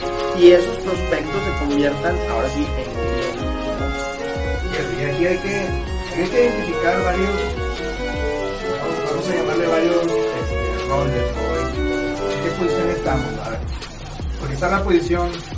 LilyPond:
<<
  \new Staff \with { instrumentName = "violin" } { \time 4/4 \tempo 4 = 143 cis''2 dis''4 f''4 | dis''2. cis''4 | dis''4 f''4 fis''2 | gis''2 ais''4 gis''4 |
fis''4 f''4 fis''2 | e''2 d''2 | cis''2 d''4 e''4 | fis''4 e''2 fis''4 | }
  \new Staff \with { instrumentName = "viola" } { \time 4/4 gis'4 ais'4 c''4 cis''4 | c''2. ais'4 | gis'2 ais'8 b'8 cis''4~ | cis''2. c''4 |
cis''8 dis''8 cis''8 b'8 cis''8 ais'8 b'4~ | b'8 a'8 gis'4 fis'4 b'8 gis'8 | a'4 cis''4. b'8 a'8 g'8 | fis'4 b'4 a'2 | }
  \new Staff \with { instrumentName = "horn" } { \time 4/4 f'4 fis'2 gis'4~ | gis'2. f'4 | dis'4 cis'2 fis'4~ | fis'4 f'4 fis'8 f'8 dis'4 |
ais'4 gis'4 fis'8 e'8 d'4~ | d'8 cis'8 b8 cis'8 d'8 fis'8 e'4~ | e'4 fis'2 e'4 | d'2 cis'4 a4 | }
  \new Staff \with { instrumentName = "tuba" } { \time 4/4 cis'4 fis4 f8 dis8 cis4 | gis2. ais4 | c'4 cis'4 ais4 fis4 | cis'4 cis4 fis4 gis4 |
ais8 b8 cis'8 b8 ais8 fis8 b8 a8 | g8 fis8 gis8 a8 b8 a8 gis8 e8 | a4 ais4 b4 cis'4 | d'4 g4 a4 d4 | }
>>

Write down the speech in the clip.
y esos prospectos se conviertan ahora sí en clientes. ¿no? Y aquí hay que, hay que identificar varios, vamos, vamos a llamarle varios este, roles en, en qué posición estamos. A ver, porque está la posición